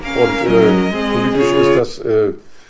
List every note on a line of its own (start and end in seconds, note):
0.00 0.45 A#3
0.00 0.92 C#4
0.00 0.91 A#4
0.00 0.47 F5
0.47 0.90 F#3
0.47 1.37 D#5
0.90 1.33 G#3
0.90 1.37 C4
0.90 1.79 G#4
1.33 1.79 C#3
1.33 1.79 F4
1.33 1.79 C#5